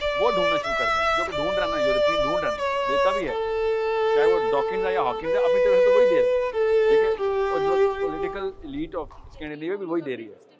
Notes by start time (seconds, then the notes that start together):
0.00 D5
0.63 E5
1.31 D5
2.58 C#5
3.27 A4
5.23 B4
6.52 A4
7.17 G4